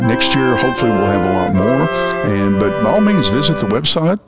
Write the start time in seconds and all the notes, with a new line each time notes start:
0.00 C3 E4 C5 G5
0.73 D3 F4 F5
1.12 B4
1.52 E3 G4 C5 E5
1.89 F3
2.27 G3 B4 D5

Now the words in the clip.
Next year, hopefully, we'll have a lot more. And but by all means, visit the website.